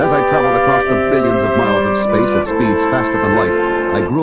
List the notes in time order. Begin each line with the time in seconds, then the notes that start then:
0.00 B3 G4 D5 G5
0.41 F5
0.84 C4 E5
1.22 C5
1.62 G3 D5
2.06 F4 B4
2.45 A3 E4 A4 C5
3.30 F4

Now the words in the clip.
as I traveled across the billions of miles of space at speeds faster than light, I grew